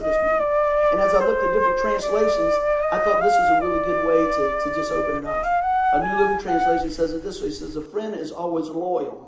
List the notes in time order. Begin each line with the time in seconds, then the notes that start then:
0.00 D#5
0.39 D5
1.19 C5
2.01 D5
2.80 D#5
3.20 F5
3.60 D5
5.24 D#5
5.43 F5
5.61 F#5
6.01 G#5
6.45 F#5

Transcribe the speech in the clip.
of this mean? And as I looked at different translations, I thought this was a really good way to, to just open it up. A New Living Translation says it this way. It says, a friend is always loyal.